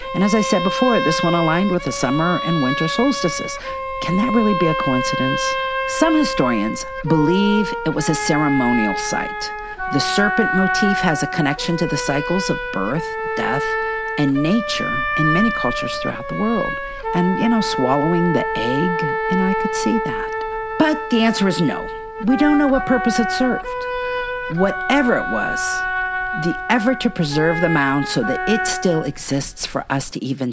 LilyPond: \new Staff \with { instrumentName = "oboe" } { \time 4/4 \tempo 4 = 66 c''2 cis''2 | c''2.~ c''8. ais'16~ | ais'8. gis'2 fis'4~ fis'16~ | fis'8. b'4. a'4. d''16~ |
d''4.~ d''16 cis''4 a'4~ a'16~ | a'1~ | a'8 g'8 fis'4 b'4 fis'4~ | fis'2 gis'4 fis'4 | }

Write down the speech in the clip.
And as I said before, this one aligned with the summer and winter solstices. Can that really be a coincidence? Some historians believe it was a ceremonial site. The serpent motif has a connection to the cycles of birth, death, and nature in many cultures throughout the world. And, you know, swallowing the egg, know, I could see that. But the answer is no. We don't know what purpose it served. Whatever it was, the effort to preserve the mound so that it still exists for us to even